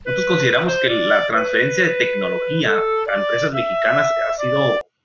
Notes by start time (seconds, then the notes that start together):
0.05 B4
0.66 C5
0.88 D5
1.33 B4
2.65 A4
3.06 D5
3.53 E5
4.38 D5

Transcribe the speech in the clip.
Nosotros consideramos que la transferencia de tecnología a empresas mexicanas ha sido